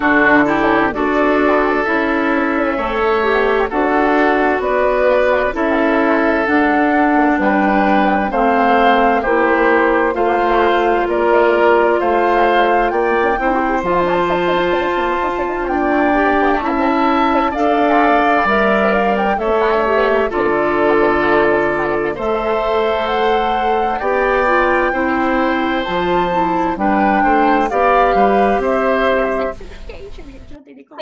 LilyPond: <<
  \new Staff \with { instrumentName = "flute" } { \time 4/4 \tempo 4 = 65 a'4 d''4 e''2 | fis''4 d''4 e''4 fis''4 | g''4 f''4 c''4 f''4 | d''4 f''4 g''4 a''4~ |
a''4 g''4 a''4 f''4 | e''8 f''16 g''16 e''4 d''2 | e''4 fis''4 g''2 | a''4 g''4 f''4 e''4 | }
  \new Staff \with { instrumentName = "oboe" } { \time 4/4 fis'8 g'8 a'2 cis''4 | a'4 b'4 a'2 | b'4 c''4 g'4 c''4 | ais'4 c''4 d''8 c''4.~ |
c''4 d''4 e''4 d''4~ | d''4 cis''4 a'2 | c''2 d''4 c''4~ | c''4 b'8 c''8 d''8 b'8 c''4 | }
  \new Staff \with { instrumentName = "clarinet" } { \time 4/4 d'8 e'8 fis'4 e'4 a'8 g'8 | fis'2 e'4 d'4~ | d'4 c'4 e'4 f'4~ | f'2~ f'8 e'8 f'4~ |
f'4. g'8 e'4 a'4 | ais'4 a'8 g'8 f'2 | a'2 g'8 f'8 e'4 | f'8 e'8 d'4 g'2 | }
  \new Staff \with { instrumentName = "bassoon" } { \time 4/4 d4 d'4 cis'4 a4 | d'4 b4 cis'4 d'4 | g4 a4 ais4 a4 | ais4 a4 ais8 c'8 f4 |
f'4 d'4 cis'4 d'4 | g4 a4 d2 | a2 b4 c'4 | f4 g8 a8 b8 g8 c'4 | }
>>